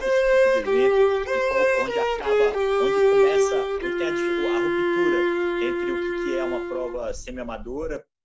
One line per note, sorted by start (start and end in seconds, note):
0.00 0.63 C5
0.65 1.26 G4
1.26 1.87 C5
1.87 2.18 A#4
2.24 2.53 G#4
2.53 3.80 G4
3.81 6.97 F4